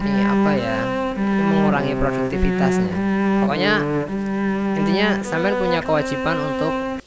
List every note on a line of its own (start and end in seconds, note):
0.00 0.57 G3
0.58 1.15 C4
1.15 1.74 G3
1.75 2.31 C3
2.31 2.89 F#3
2.94 3.50 G3
3.50 4.07 D3
4.07 5.23 G3
5.23 5.82 B3
5.82 6.99 C4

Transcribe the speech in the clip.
Ini apa ya? Ini mengurangi produktivitasnya. Pokoknya intinya sampean punya kewajiban untuk